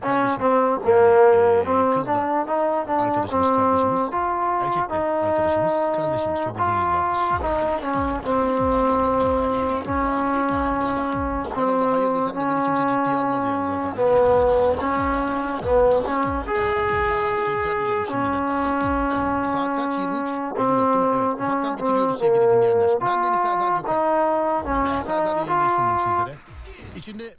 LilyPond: \new Staff \with { instrumentName = "trombone" } { \time 4/4 \tempo 4 = 73 cis'8 c'8 ais4 c'8 d'8 dis'8 d'8 | c'4 f'4 dis'2 | f'4 dis'8 cis'8 c'2 | cis'2 c'4 cis'4~ |
cis'4 b4 cis'4 b8 cis'8 | gis'2 cis'2~ | cis'4 c'4 cis'8 c'8 ais4 | f'4 dis'4 cis'8 dis'8 f'4 | }